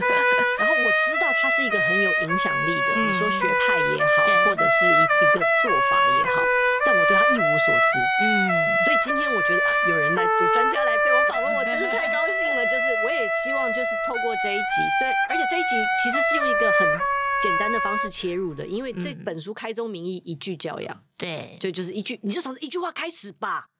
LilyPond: \new Staff \with { instrumentName = "trumpet" } { \time 4/4 \tempo 4 = 106 b'4 dis''4 e''4 dis''4 | cis''2 b'4 d''4 | e''4 d''8 e''8 cis''4 b'4 | d''4 e''4 fis''4 e''4 |
d''2 a'4 d''4 | e''1~ | e''4 fis''4 g''4 fis''4~ | fis''8 e''8 d''4 cis''2 | }